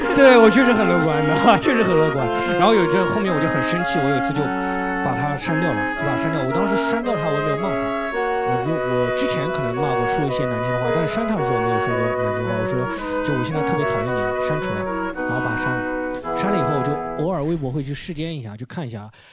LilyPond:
<<
  \new Staff \with { instrumentName = "flute" } { \time 4/4 \tempo 4 = 111 ais'4 f''2 dis''4 | f''4 cis''4 dis''4 f''4 | fis''2 gis''4 e''4~ | e''4 dis''4 e''4 fis''4 |
dis''4. e''8 fis''4 dis''4~ | dis''8 e''8 fis''4 dis''4 cis''4 | b'4 fis''8 e''8 dis''4 cis''4 | b'2 gis'2 | }
  \new Staff \with { instrumentName = "oboe" } { \time 4/4 f'2 ais'4 a'8 ais'8 | c''4 ais'4 gis'2 | a'2 gis'2 | ais'4 c''4 cis''2 |
b'2 cis''4 b'4~ | b'4 cis''4. b'4 ais'8 | b'4 cis''4 fis'8 b'4 ais'8 | fis'2 e'2 | }
  \new Staff \with { instrumentName = "clarinet" } { \time 4/4 cis'4 c'4 cis'4 fis'4 | f'2 dis'4 cis'4~ | cis'2 dis'4 e'4 | cis'4 gis'2 fis'4~ |
fis'1 | gis'4 fis'2~ fis'8. e'16 | dis'4 cis'8 fis'2 e'8 | dis'2 b2 | }
  \new Staff \with { instrumentName = "bassoon" } { \time 4/4 ais4 a4 ais4 c'8 ais8 | a8 f8 ais4 c'4 cis'4 | fis2 c'4 cis'4 | ais4 gis4 cis'4 ais4 |
b2 ais4 b4 | ais8 gis8 ais4 b4 fis4 | gis4 ais4 b4 fis4 | b,2 e2 | }
>>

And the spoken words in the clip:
对我确实很乐观的，确实很乐观。然后有一阵后面我就很生气，我有一次就把他删掉了，就把他删掉。我当时删掉他，我也没有骂他，我就我之前可能骂过说一些难听的话，但是删他的时候没有说过难听的话。我说就我现在特别讨厌你，删除了，然后把他删了。删了以后，我就偶尔微博会去视奸一下，去看一下，